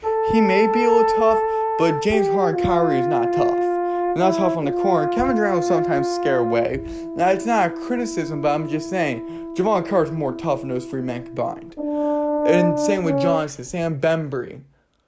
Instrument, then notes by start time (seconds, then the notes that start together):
horn
0.02 A4
2.10 G4
2.52 F4
4.18 E4
4.64 F4
6.71 E4
11.77 D4
13.02 C#4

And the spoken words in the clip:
he may be a little tough, but James Harden Kyrie is not tough. They're not tough on the corner. Kevin Durant will sometimes scare away. Now it's not a criticism, but I'm just saying Jevon Carter's more tough than those three men combined. And same with Johnson, Sam Bembry.